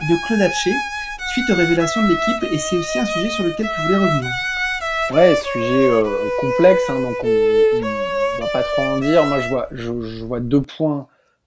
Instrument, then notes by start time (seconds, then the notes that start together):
violin
0.00 G#5
1.18 F#5
1.79 E5
2.40 D#5
3.62 E5
4.22 F#5
4.80 E5
5.13 D5
5.43 C#5
6.04 B4
7.22 A4
7.82 C#5
8.41 D5
9.01 E5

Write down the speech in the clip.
de Claude Haché suite aux révélations de l'équipe, et c'est aussi un sujet sur lequel tu voulais revenir. Ouais, sujet complexe, hein, donc on, ne va pas trop en dire. Moi, je vois, je, vois deux points